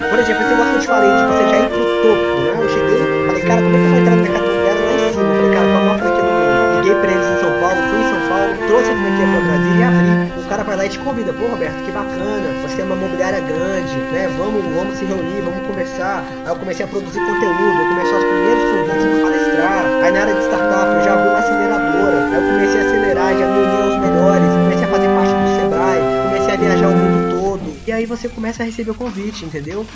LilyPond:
<<
  \new Staff \with { instrumentName = "clarinet" } { \time 4/4 \tempo 4 = 70 fis''4 f''8 dis''8 d''4 c''4~ | c''4 d''4 dis''4 f''4 | g''2 a''2 | g''1~ |
g''1 | a''4 ais''4 g''2 | f''2 g''4 dis''4 | d''2 e''4 a'4 | }
  \new Staff \with { instrumentName = "horn" } { \time 4/4 ais'4 c''4 ais'2 | a'4 ais'2 c''4 | d''4 c''2.~ | c''1~ |
c''1~ | c''4 ais'2 c''4~ | c''4 ais'8 gis'8 g'2 | a'4 g'2 f'4 | }
  \new Staff \with { instrumentName = "clarinet" } { \time 4/4 dis'4 c'4 f'4 g'4 | f'2 g'4 f'4~ | f'4 e'4 f'2 | e'1~ |
e'1 | f'2 dis'2~ | dis'4 d'2 c'4~ | c'4 b4 c'2 | }
  \new Staff \with { instrumentName = "cello" } { \time 4/4 dis'8 cis'8 a4 ais4 dis4 | f4 ais8 a8 g4 a4 | ais4 c'8 ais8 a8 g8 f4 | c'1~ |
c'1 | f'4 d'4 dis'8 d'8 c'8 ais8 | gis4 ais4 b4 c'4 | f4 g4 c4 f4 | }
>>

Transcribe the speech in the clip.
Por exemplo, esse negócio que eu te falei de você já ir pro topo, né? Eu cheguei, falei, cara, como é que eu vou entrar no mercado imobiliário lá em cima? Eu falei, cara, qual a maior franquia do mundo? Liguei pra eles em São Paulo, fui em São Paulo, trouxe a franquia pra Brasília e abri. O cara vai lá e te convida, pô, Roberto, que bacana, você tem uma imobiliária grande, né? Vamos, vamos se reunir, vamos conversar. Aí eu comecei a produzir conteúdo, eu comecei os primeiros convites pra palestrar. Aí na área de startup, eu já abri uma aceleradora. Aí eu comecei a acelerar, já me uni aos melhores melhores, comecei a fazer parte do Sebrae, comecei a viajar o mundo todo. E aí você começa a receber o convite, entendeu?